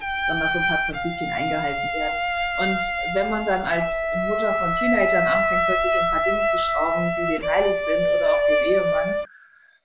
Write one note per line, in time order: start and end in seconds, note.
0.00 0.92 G5
0.93 3.70 F5
3.70 7.39 E5
7.41 9.25 D5